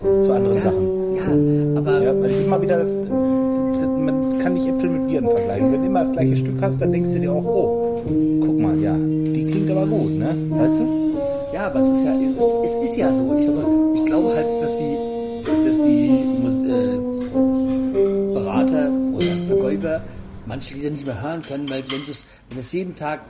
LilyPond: \new Staff \with { instrumentName = "tuba" } { \time 4/4 \tempo 4 = 97 g4 fis4 d4 g4~ | g4 c'2.~ | c'8 ais8 c'4 c4 f4 | ais4 dis2.~ |
dis4 dis'4 cis'4 c'4 | ais4 c'8 d'8 dis'4 ais4~ | ais4 dis'8 d'8 c'4 b4 | c'4 g4 c'4 f8 g8 | }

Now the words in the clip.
zu anderen Ja, Sachen. ja, aber Ja, weil ich immer wieder das, man kann nicht Äpfel mit Bieren vergleichen. Wenn du immer das gleiche Stück hast, dann denkst du dir auch, oh, guck mal, ja, die klingt aber gut, ne? Weißt du? Ja, aber es ist ja, es ist, es ist ja so. Ich, mal, ich glaube halt, dass die, dass die äh, Berater oder Verkäufer manche Lieder nicht mehr hören können, weil wenn du es, wenn du es jeden Tag